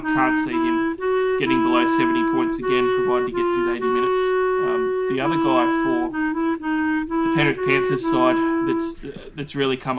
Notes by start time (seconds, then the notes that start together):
0.00 D#4
0.48 E4
0.97 F#4
1.42 E4
2.59 F#4
3.31 F4
3.77 F#4
5.20 E4
6.10 D#4
6.32 E4
6.59 D#4
7.06 E4
7.53 F#4
7.99 E4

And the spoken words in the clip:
can't see him getting below 70 points again, provided he gets his 80 minutes. Um, the other guy for the Penrith Panthers side that's uh, that's really come